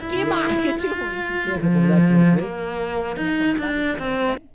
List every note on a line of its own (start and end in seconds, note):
0.00 0.78 E4
0.78 1.58 F4
1.60 2.39 F3
2.39 3.16 A#3
3.16 3.56 D#4
3.58 3.98 D4
3.98 4.37 C4